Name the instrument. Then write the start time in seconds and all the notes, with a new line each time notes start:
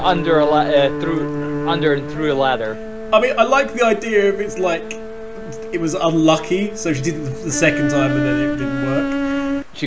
cello
0.00 D3
2.14 A3
7.52 D4
8.58 C#4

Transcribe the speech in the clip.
under a la- uh, through under and through a ladder. I mean, I like the idea of it's like it was unlucky, so she did it the second time and then it didn't work. She